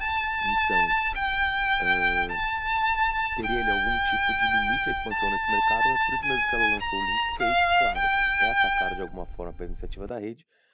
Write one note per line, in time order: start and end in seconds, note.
0.00 1.13 A5
1.15 2.28 G5
2.28 3.41 A5
3.43 5.10 G5
5.10 6.22 A5
6.22 6.78 G#5
6.80 7.36 A#5
7.39 7.95 F5
7.95 9.08 G5